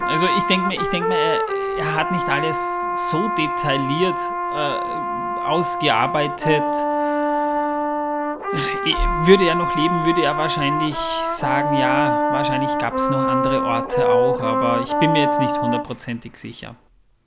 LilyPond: \new Staff \with { instrumentName = "trombone" } { \time 4/4 \tempo 4 = 121 f'4. g'8 a'4 g'4 | f'1~ | f'1~ | f'4 d'2.~ |
d'4 g'4 f'2~ | f'2 e'4 d'4~ | d'2 c'2 | b4 c'4 d'2 | }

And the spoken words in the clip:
Also ich denke mir, ich denk mir er, er, hat nicht alles so detailliert äh, ausgearbeitet. Würde er noch leben, würde er wahrscheinlich sagen, ja, wahrscheinlich gab es noch andere Orte auch, aber ich bin mir jetzt nicht hundertprozentig sicher.